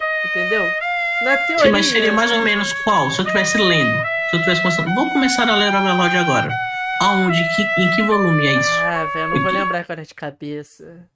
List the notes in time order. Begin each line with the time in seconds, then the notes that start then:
0.00 D#5
0.80 F5
1.61 C#5
3.24 D#5
4.04 E5
4.86 F#5
5.65 G5
6.49 F#5
7.29 E5
8.10 D5
8.93 C#5